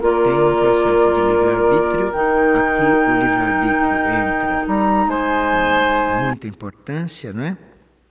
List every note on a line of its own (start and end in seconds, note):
0.00 2.12 A#3
0.00 2.12 F4
0.00 5.07 A#4
0.00 2.12 D5
2.12 3.80 D#3
2.12 6.33 D#4
2.12 4.65 G5
3.80 4.64 D#4
4.67 5.06 G3
4.67 5.09 A#5
5.06 6.33 G#3
5.06 6.33 C5
5.06 6.33 G#5